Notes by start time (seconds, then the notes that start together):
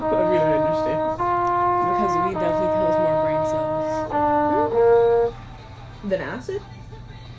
0.00 D#4
1.18 F4
2.33 D#4
4.11 D4
4.72 A#3